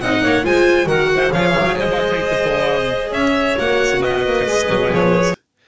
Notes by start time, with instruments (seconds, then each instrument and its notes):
0.00 double bass C4, viola D#4, clarinet D#5, violin F#5
0.21 double bass A#3, clarinet C#5
0.43 double bass G#3, viola F4, clarinet C5, violin G#5
0.85 double bass D#3, viola F#4, clarinet A#4, violin F#5
1.14 clarinet C5
1.31 double bass F3, viola G#4, clarinet C#5, violin F5
1.58 double bass F#3
1.77 double bass G#3, clarinet C5, violin D#5
3.10 double bass C#4, clarinet C#5, violin E5
3.58 double bass A#3, viola F#4, violin F#5
4.01 double bass B3, clarinet B4, violin D#5
4.25 double bass A#3
4.46 double bass G#3, viola G#4
4.68 double bass F#3
4.92 double bass F3, violin C#5